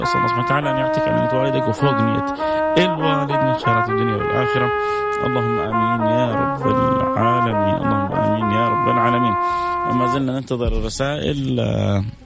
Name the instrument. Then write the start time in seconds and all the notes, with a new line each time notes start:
trombone
0.02 F4
0.62 D#4
1.78 C#4
2.38 D#4
2.99 C#4
3.30 D#4
3.63 F4
3.88 G4
4.19 G#4
5.71 F4
5.99 D#4
6.30 C#4
6.61 C4
7.20 F4
7.51 D#4
7.80 C#4
8.11 D#4
8.41 F4